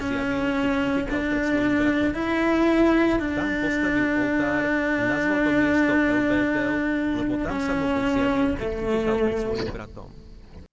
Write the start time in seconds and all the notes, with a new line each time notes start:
0.00 C#4
1.09 D4
2.14 E4
3.19 D4
7.49 C#4
8.59 A3